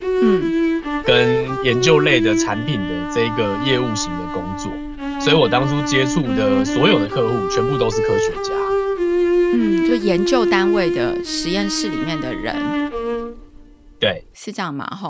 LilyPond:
\new Staff \with { instrumentName = "viola" } { \time 4/4 \tempo 4 = 144 fis'4 e'4 d'8 a'4 g'8 | fis'4 e'4 d'2~ | d'1 | cis'4 d'2 c'4 |
d'4 g'2 a'4 | g'4. f'4. e'4 | f'2. dis'4~ | dis'2 d'4 ais4 | }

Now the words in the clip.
嗯，跟研究类的产品的这个业务型的工作。所以我当初接触的所有的客户全部都是科学家，嗯，就研究单位的实验室里面的人，对，是这样吗？